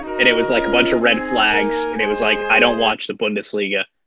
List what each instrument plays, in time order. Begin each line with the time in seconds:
0.00 bassoon D#4, viola F#4, oboe A#4, flute D#5
0.53 bassoon C#4, viola F4
0.98 bassoon C4, viola D#4, oboe G#4, flute G#5
1.50 bassoon A#3, oboe A#4
1.97 bassoon G#3, viola G#4, oboe C5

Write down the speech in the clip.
and it was like a bunch of red flags and it was like I don't watch the Bundesliga